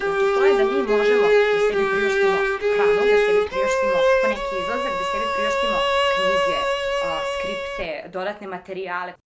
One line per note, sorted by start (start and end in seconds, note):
0.00 0.87 G4
0.87 1.72 G#4
1.72 2.59 G4
2.60 3.47 G#4
3.51 4.35 C5
4.35 7.83 C#5